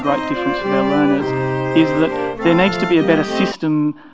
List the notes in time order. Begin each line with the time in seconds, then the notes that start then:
0.00 C4 D#4 C5 D#5
0.32 F4 D5
0.59 G3 G4
0.90 B4
1.19 C3 D#4 G4 C5
1.79 C4
2.07 A#3 D4
2.36 A3 C4 A4 F5
2.65 F3 A3
2.95 G3 A#3 G4 D#5
3.27 A3 C4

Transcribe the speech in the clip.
great difference for their learners, is that there needs to be a better system